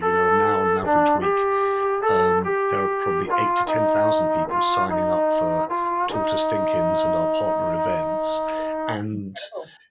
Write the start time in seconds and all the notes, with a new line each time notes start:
0.01 A4
0.85 D4
1.21 G4
2.01 A4
2.44 G4
3.30 F4
3.67 D#4
4.49 F4
4.89 D#4
5.69 F4
6.11 D#4